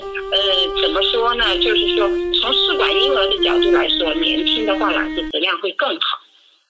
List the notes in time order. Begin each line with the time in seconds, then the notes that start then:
0.00 G4
1.44 F4
2.42 G4
3.37 F4
3.87 D#4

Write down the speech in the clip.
呃，怎么说呢？就是说，从试管婴儿的角度来说，年轻的话卵子质量会更好。